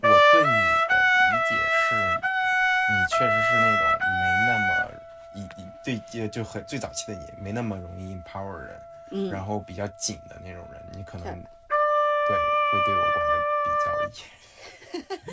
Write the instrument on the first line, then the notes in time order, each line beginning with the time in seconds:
trumpet
0.02 D5
0.44 E5
0.88 F#5
1.32 E5
2.21 F#5
3.11 E5
3.99 F#5
4.86 E5
11.70 D5